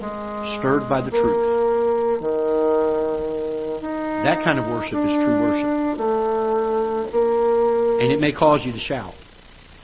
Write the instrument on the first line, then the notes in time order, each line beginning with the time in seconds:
bassoon
0.00 G#3
1.11 A#3
2.20 D#3
3.80 D#4
4.91 D4
5.97 A3
7.12 A#3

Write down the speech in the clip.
stirred by the truth. That kind of worship is true worship. And it may cause you to shout.